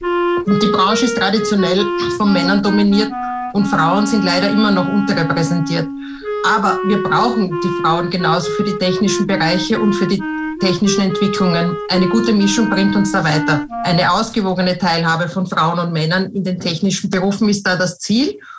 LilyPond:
\new Staff \with { instrumentName = "clarinet" } { \time 4/4 \tempo 4 = 136 f'4 gis'4 ais'4 gis'8 fis'8 | f'4 cis'4 dis'8 cis'8 b4 | cis'1~ | cis'2 gis'4 fis'4~ |
fis'4 f'4. fis'8 gis'4 | fis'8 f'8 dis'4 f'4 dis'4 | f'8 g'8 gis'2 f'4 | dis'2 d'4 ais4 | }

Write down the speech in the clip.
Die Branche ist traditionell von Männern dominiert und Frauen sind leider immer noch unterrepräsentiert. Aber wir brauchen die Frauen genauso für die technischen Bereiche und für die technischen Entwicklungen. Eine gute Mischung bringt uns da weiter. Eine ausgewogene Teilhabe von Frauen und Männern in den technischen Berufen ist da das Ziel.